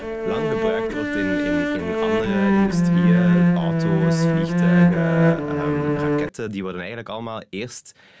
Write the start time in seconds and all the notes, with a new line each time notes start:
0.00 A3
0.92 D4
1.79 A3
2.25 G3
2.71 F3
3.60 E3
4.48 F3
4.94 E3
5.37 D3